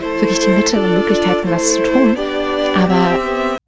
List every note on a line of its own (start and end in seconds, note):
0.00 0.72 A3
0.00 0.71 E4
0.00 2.16 A4
0.00 0.71 C5
0.73 1.43 D4
0.73 1.45 F4
0.73 1.44 D5
1.43 2.14 A3
1.43 2.15 E4
1.43 2.15 C5
2.14 2.85 B3
2.14 2.85 D4
2.14 3.58 G4
2.14 2.87 D5
2.85 3.21 C4
2.85 3.58 C4
2.85 3.58 E5
3.22 3.58 B3